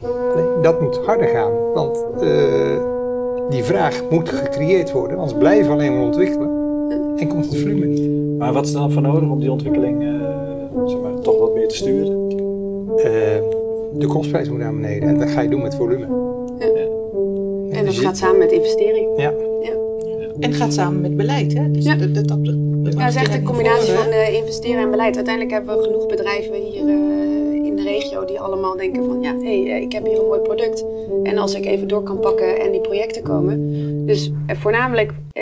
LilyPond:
\new Staff \with { instrumentName = "tuba" } { \time 4/4 \tempo 4 = 56 b4 ais4 b2 | cis'4 d'2 d4~ | d4 d'8 cis'8 b8 a8 g4 | a4 d4 d'8 cis'8 b8 a8 |
g4 a2 d4~ | d2 a4 b4 | a4 d'4 cis'4 b4 | a4 g4 a4 d4 | }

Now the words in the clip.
Alleen dat moet harder gaan, want uh, die vraag moet gecreëerd worden, anders blijven we alleen maar ontwikkelen en komt het volume niet. Maar wat is er dan voor nodig om die ontwikkeling zeg maar, toch wat meer te sturen? de kostprijs moet naar beneden en dat ga je doen met volume. Ja. En dat gaat samen met investering. Ja. ja. Ja. En gaat samen met beleid. Hè? Dus ja. Dat, dat, dat, dat ja, is echt een combinatie van uh, investeren en beleid. Uiteindelijk hebben we genoeg bedrijven hier uh, in de regio die allemaal denken van... ja, hé, hey, ik heb hier een mooi product. En als ik even door kan pakken en die projecten komen. Ja. Dus uh, voornamelijk